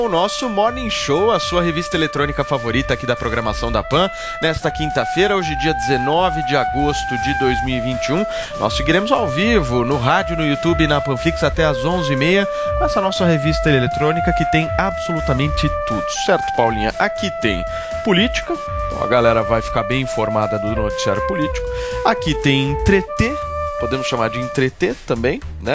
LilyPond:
\new Staff \with { instrumentName = "flute" } { \time 4/4 \tempo 4 = 78 d''1~ | d''4 e''4 fis''4 g''4 | fis''4 g''4 e''4 d''4~ | d''4 e''2 c''4 |
d''4 e''4 f''4 e''4 | d''4 g''4 e''2 | d''2 e''4 c''4 | b'4 a'4 d''2 | }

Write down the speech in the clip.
o nosso Morning Show, a sua revista eletrônica favorita aqui da programação da Pan. Nesta quinta-feira, hoje dia 19 de agosto de 2021, nós seguiremos ao vivo no rádio, no YouTube e na Panflix até às 11h30 com essa nossa revista eletrônica que tem absolutamente tudo. Certo, Paulinha? Aqui tem política, então a galera vai ficar bem informada do noticiário político. Aqui tem entreter, podemos chamar de entreter também, né?